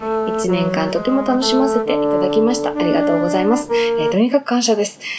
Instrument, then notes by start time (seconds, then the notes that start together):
bassoon
0.00 A3
0.48 F#3
0.93 G#3
1.40 A3
1.85 D3
2.73 D4
3.68 A#3